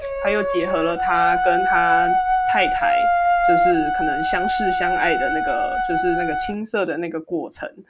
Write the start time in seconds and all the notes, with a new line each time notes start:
0.00 C#5
0.92 F#5
2.79 F5
3.72 F#5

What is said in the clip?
他又结合了他跟他太太。就是可能相识相爱的那个，就是那个青涩的那个过程，